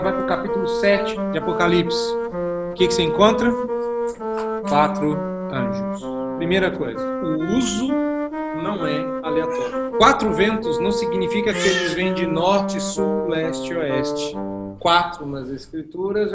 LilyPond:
\new Staff \with { instrumentName = "bassoon" } { \time 4/4 \tempo 4 = 130 c'4 ais4 a8 g8 a4 | ais4 f4 ais4 b4 | ais4 a4 g4 fis4 | g4 c2 c'4 |
f'4 d'4 dis'4 c'4 | b4 c'8 ais8 a4 ais4~ | ais4 f4 fis4 g4 | dis4 c4 d4 g,4 | }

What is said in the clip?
vai para o capítulo 7 de Apocalipse. O que, que você encontra? Quatro anjos. Primeira coisa, o uso não é aleatório. Quatro ventos não significa que eles vêm de norte, sul, leste oeste quatro nas Escrituras